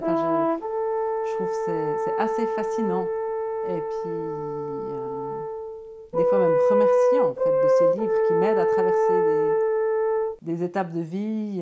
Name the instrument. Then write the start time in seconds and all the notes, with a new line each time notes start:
horn
0.01 E4
0.60 A4
6.13 B4
7.36 C5
7.97 A4